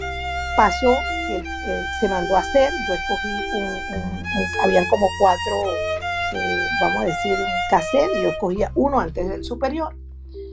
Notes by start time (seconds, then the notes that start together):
0.00 F5
1.44 G5
4.24 G#5
4.93 A#5
5.64 D#5
6.01 F5
6.34 G5
7.07 F5
7.76 D#5